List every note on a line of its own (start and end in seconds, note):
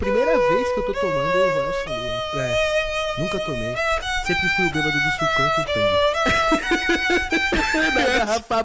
0.02 0.93 B4
0.93 1.87 C#5
1.87 3.75 D#5
3.75 3.99 E5
4.02 4.24 F#5
4.24 4.72 G5
4.74 5.18 F#5
5.18 5.65 E5
5.67 6.14 D5
6.14 6.61 E5
6.62 7.29 F#5
7.29 7.53 G5
7.56 7.80 A5
7.82 8.03 G5
8.03 8.24 F#5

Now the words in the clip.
primeira vez que eu tô tomando o Royal Salu, hein? É. Nunca tomei. Sempre fui o bêbado do sulcão com tangue. Na garrafa